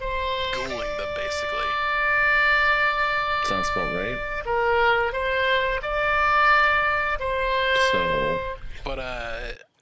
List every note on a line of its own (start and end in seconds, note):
0.00 0.68 C5
0.69 4.44 D5
4.45 5.12 A#4
5.12 5.80 C5
5.82 7.18 D5
7.19 8.55 C5